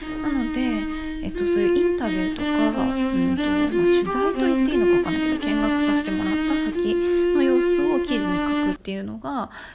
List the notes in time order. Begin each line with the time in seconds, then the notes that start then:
0.01 D#4
1.34 F4
2.02 D#4
2.39 D4
2.72 C4
3.36 D4
3.71 F4
4.05 G4
4.34 C4
4.72 F4
5.04 D#4
5.41 D4
6.04 D#4
6.74 F4
8.07 D4